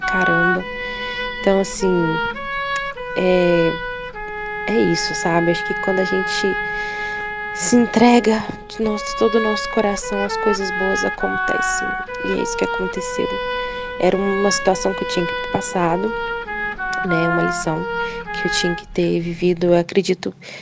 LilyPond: \new Staff \with { instrumentName = "oboe" } { \time 4/4 \tempo 4 = 102 fis'4 b'2 ais'4 | cis''4 b'2 gis'4~ | gis'1~ | gis'2. cis''4~ |
cis''4 b'8 a'8 gis'4 fis'4~ | fis'8 b'8 ais'4 b'2 | cis''4 b'2 ais'4 | gis'8 fis'8 f'4 ais'4 gis'4 | }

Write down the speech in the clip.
caramba. Então, assim, é, é isso, sabe? Acho que quando a gente se entrega de nosso, todo o nosso coração, as coisas boas acontecem. E é isso que aconteceu. Era uma situação que eu tinha que ter passado, né? Uma lição que eu tinha que ter vivido. Eu acredito